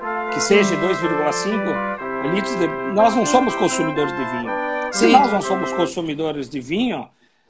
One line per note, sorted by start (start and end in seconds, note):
0.00 0.49 A3
0.00 0.49 F4
0.00 0.26 A4
0.00 0.53 F5
0.27 0.52 B4
0.49 0.99 G3
0.49 0.99 G4
0.49 1.49 C5
0.49 1.02 E5
1.01 1.49 F3
1.01 1.47 A4
1.01 1.97 D5
1.47 1.97 G3
1.47 1.72 G4
1.47 1.99 B4
1.73 1.98 F4
1.97 2.95 C3
1.97 3.21 E4
1.97 2.97 G4
1.97 2.96 C5
2.95 3.20 C4
2.95 4.43 C5
2.95 3.95 G5
3.21 3.47 D4
3.21 3.46 F4
3.47 3.68 E4
3.47 3.69 G4
3.68 3.93 C4
3.68 3.93 E4
3.95 4.17 F4
3.95 4.44 F4
3.95 4.45 A5
4.17 4.42 E4
4.43 4.93 B3
4.43 4.94 D4
4.43 4.93 D5
4.43 4.91 G5
4.91 5.42 G3
4.91 5.93 G4
4.91 5.17 C5
4.91 5.40 F5
5.18 5.42 B4
5.41 5.93 C4
5.41 5.92 C5
5.41 5.90 E5